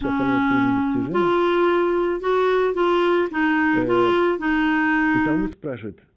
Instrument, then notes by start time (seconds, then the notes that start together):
clarinet
0.01 C#4
1.11 F4
2.20 F#4
2.73 F4
3.31 D#4
3.86 F4
4.38 D#4